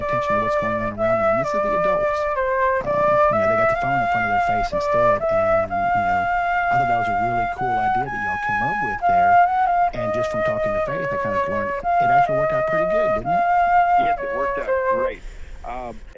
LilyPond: \new Staff \with { instrumentName = "flute" } { \time 4/4 \tempo 4 = 127 d''2 e''4 d''4~ | d''4 c''4 d''4 e''4 | f''2 d''4 e''4 | f''1 |
fis''4 gis''2 f''4 | fis''8 f''8 dis''2 cis''4~ | cis''4 f''4 dis''2 | f''2 cis''4 c''4 | }